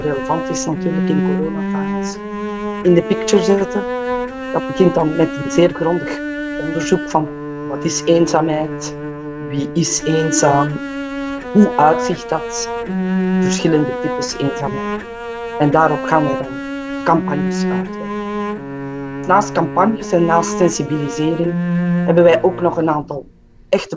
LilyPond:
\new Staff \with { instrumentName = "cello" } { \time 4/4 \tempo 4 = 84 c'4 fis4 g4 gis4 | a4 b4 c'4 cis'4 | d'2 d2~ | d2 d'4 cis'4 |
b4 ais4 fis4 b4 | ais8 gis8 ais4 c'4 cis'4 | fis4 gis4 cis2 | gis4 ais4 f4 ais,4 | }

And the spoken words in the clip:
relevant is natuurlijk in coronatimes, in de picture zetten. Dat begint dan met een zeer grondig onderzoek van wat is eenzaamheid, wie is eenzaam, hoe uitzicht dat, verschillende types eenzaamheid. En daarop gaan wij dan campagnes uitwerken. Naast campagnes en naast sensibilisering hebben wij ook nog een aantal echte